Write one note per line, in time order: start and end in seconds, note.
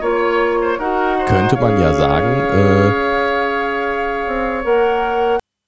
0.00 0.78 A#3
0.00 0.78 F4
0.00 0.58 C#5
0.00 0.79 C#5
0.61 0.78 C5
0.78 1.55 D#4
0.78 1.57 F#4
0.78 1.17 A#4
0.78 1.55 F#5
1.18 1.54 C5
1.54 4.25 C#4
1.54 4.63 G#4
1.54 5.38 C#5
1.54 4.62 F5
4.27 4.64 C4
4.63 5.40 A#3
4.63 5.40 A#4
4.63 5.40 F#5